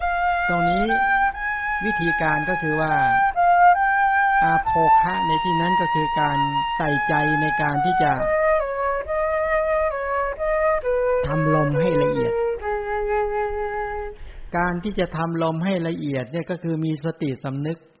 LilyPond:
\new Staff \with { instrumentName = "flute" } { \time 4/4 \tempo 4 = 136 f''2 g''4 gis''4~ | gis''2~ gis''8 g''4 f''8~ | f''8 g''2 a''4 ais''8~ | ais''2.~ ais''8 gis''8~ |
gis''4. fis''4 dis''4 cis''8~ | cis''8 dis''2 cis''4 dis''8~ | dis''8 b'4 cis''4 b'4 ais'8~ | ais'8 gis'2.~ gis'8 | }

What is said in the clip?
ตรงนี้วิธีการก็คือว่าอาโภคะในที่นั้นก็คือการใส่ใจในการที่จะทำลมให้ละเอียดการที่จะทำลมให้ละเอียดเนี่ยก็คือมีสติสำนึก